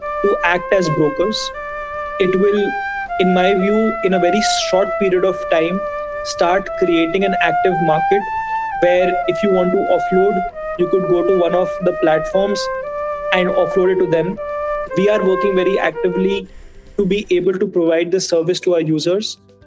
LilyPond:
\new Staff \with { instrumentName = "flute" } { \time 4/4 \tempo 4 = 117 d''4 c''2 d''4~ | d''4 g''4 f''4 e''4 | f''4 e''4 d''2~ | d''4 e''4 f''4 g''4 |
a''4 g''8 f''8 e''4 f''4~ | f''8 dis''8 d''2 dis''4 | c''4 d''2 ais'4 | d''4 c''2 ais'4 | }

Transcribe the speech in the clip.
to act as brokers. It will, in my view, in a very short period of time, start creating an active market where if you want to offload, you could go to one of the platforms and offload it to them. We are working very actively to be able to provide this service to our users.